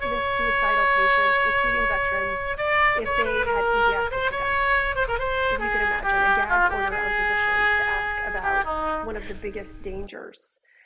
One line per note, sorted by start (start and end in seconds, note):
0.00 2.57 C#5
2.57 3.00 D5
3.04 3.25 C#5
3.25 3.45 B4
3.45 4.10 A#4
4.11 4.31 C5
4.31 4.95 C#5
4.95 5.06 C5
5.07 5.18 A#4
5.19 5.59 C5
5.59 6.02 G#4
6.02 6.45 G4
6.49 6.69 F4
6.69 6.90 G4
6.90 8.41 G#4
8.42 8.64 G4
8.64 9.07 D#4